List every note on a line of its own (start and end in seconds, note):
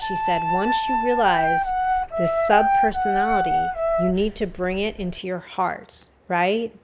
0.00 1.23 A5
1.23 1.63 G5
1.63 2.05 F#5
2.10 2.50 E5
2.50 2.91 G5
2.91 3.74 F#5
3.74 4.15 E5